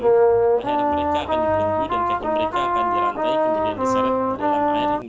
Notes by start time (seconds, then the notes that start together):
0.00 A#3
0.62 D4
1.27 D#4
1.88 F4
2.22 D#4
2.52 F4
3.16 D#4
3.76 C4
4.39 D4